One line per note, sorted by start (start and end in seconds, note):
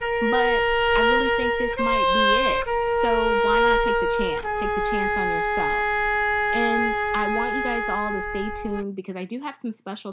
0.00 1.76 A#4
1.76 2.65 C5
2.66 4.42 A#4
4.43 8.83 G#4